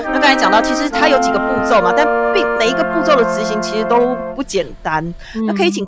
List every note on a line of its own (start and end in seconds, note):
0.00 0.90 C4
0.00 0.89 D#4
0.00 0.89 G4
0.00 0.87 D#5
0.90 1.77 A3
0.90 1.77 C4
0.90 4.38 F4
0.90 1.32 F5
1.32 1.75 D#5
1.77 2.64 A#3
1.77 2.63 D5
2.63 4.38 F3
2.63 4.39 A3
2.63 4.37 C5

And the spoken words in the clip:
那刚才讲到，其实它有几个步骤嘛，但并每一个步骤的执行其实都不简单。那可以请嗯。